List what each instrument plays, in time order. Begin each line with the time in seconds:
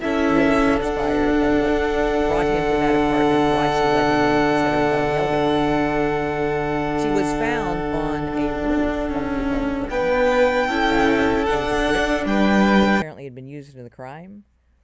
0.00 cello C#4, viola E4, violin A4 E5
0.81 cello D4, viola D4, violin F#5
2.40 cello D3
8.33 cello D4
9.09 cello C#4
9.89 cello B3, violin B4 G5
10.67 cello C#4, viola E4, violin A4
11.45 viola D4, cello D4, violin F#5
12.25 cello G3, violin B4 G5